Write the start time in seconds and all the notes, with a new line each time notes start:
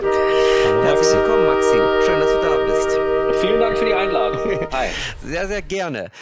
0.00 D#3 G4 A#4 D#5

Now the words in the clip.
Okay. Hallo Maxi. Herzlich willkommen, Maxi. Schön, dass du da bist. Vielen Dank für die Einladung. Hi. sehr, sehr gerne.